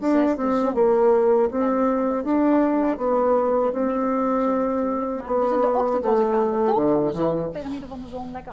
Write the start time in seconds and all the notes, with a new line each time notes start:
0.00 D4
0.36 C4
0.74 A#3
1.50 C4
2.24 D4
2.97 B3
3.72 C4
5.26 B3
6.02 A3
6.74 D3
7.12 E3